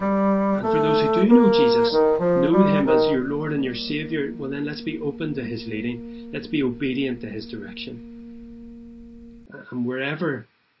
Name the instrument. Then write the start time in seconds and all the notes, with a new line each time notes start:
bassoon
0.00 G3
0.61 A3
1.28 A#3
1.91 D#3
2.18 F3
2.51 G3
2.84 D#3
3.15 A#3